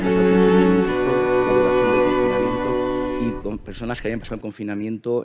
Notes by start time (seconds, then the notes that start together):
0.00 F#3 C#4 F#4 A4
0.84 B2 D4 B4